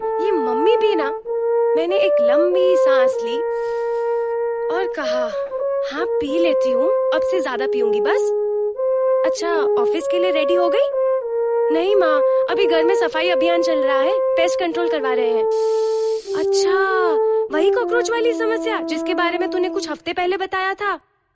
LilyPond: \new Staff \with { instrumentName = "horn" } { \time 4/4 \tempo 4 = 96 a'2 ais'4 d''4 | c''4 ais'2. | dis''8 cis''16 c''16 cis''8 ais'8 c''2 | gis'2 c''4 gis'4 |
cis''4. c''8 ais'4 c''4 | ais'4 c''2~ c''8 ais'8 | a'2 g'4 a'4 | g'8 f'8 e'2. | }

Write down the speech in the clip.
ये मम्मी भी ना। मैंने एक लंबी सांस ली और कहा हाँ पी लेती हूँ, अब से ज़्यादा पीऊँगी, बस। अच्छा ऑफ़िस के लिए रेडी हो गई? नहीं, माँ, अभी घर में सफ़ाई अभियान चल रहा है, पेस्ट कंट्रोल करवा रहे हैं। अच्छा वही कॉकरोच वाली समस्या, जिसके बारे में तूने कुछ हफ़्ते पहले बताया था?